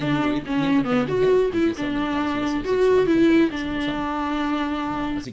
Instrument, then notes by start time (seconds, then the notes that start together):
viola
0.00 D4
0.46 C#4
0.84 B3
1.07 F#4
1.53 E4
1.77 D4
2.64 F#4
3.06 E4
3.50 D4